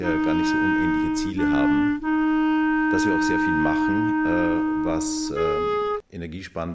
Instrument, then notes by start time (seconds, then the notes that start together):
clarinet
0.00 D#4
1.34 D4
1.99 D#4
5.32 G#4